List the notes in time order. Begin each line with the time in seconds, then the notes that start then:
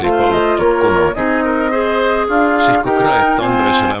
0.00 A3 F4 C5 F5
0.31 D#5
0.58 A#3 A#4 C#5
1.14 C4 D#4 G#4 D#5
1.44 A#4
1.70 G#4 C5
2.27 D4 F4 F5
2.83 D#4 G4 A#4 G5
3.10 D#4
3.36 C4 F4 C5 G#5